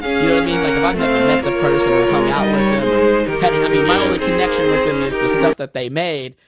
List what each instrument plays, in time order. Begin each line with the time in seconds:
0.00 viola C#4, cello C#4, violin G#4 F5
0.46 cello A#3, violin A#4 F#5
0.92 cello A3, viola C4, violin C5
0.98 violin F5
1.39 cello A#3, viola F4, violin A#4 C#5
2.08 cello G#3
2.32 cello G3, viola D#4, violin D#5
2.58 violin C#5
2.79 cello G#3, violin G#4 C5
3.26 cello D#3, violin G4 A#4
3.74 cello D#4
3.95 cello C#4
4.17 cello C4, violin G#4 C5
4.42 cello A#3
4.65 cello C4
4.90 cello C#4
5.09 cello D#4, violin G4 A#4
5.33 cello D#3, viola C#4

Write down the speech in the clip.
You know what I mean? Like if I've never met the person or hung out with them or had, I mean, my Yeah. only connection with them is the stuff that they made.